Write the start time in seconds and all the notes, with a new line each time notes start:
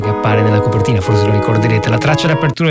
0.00 G#3 B3 D#4 G#4
0.29 A#3
0.50 B3
0.76 A#3
0.98 D#4 G#4 B4
1.06 G#3
1.23 F#3
1.51 E3
1.78 D#3
2.01 C#3 E4 C#5
2.28 A#4